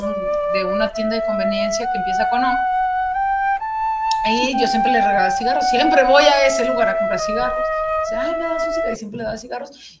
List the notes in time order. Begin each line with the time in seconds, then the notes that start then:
0.00 D5
0.92 E5
1.80 F#5
3.13 G5
3.59 A5
4.51 G5
5.40 F#5
6.30 E5
7.18 D#5
8.05 E5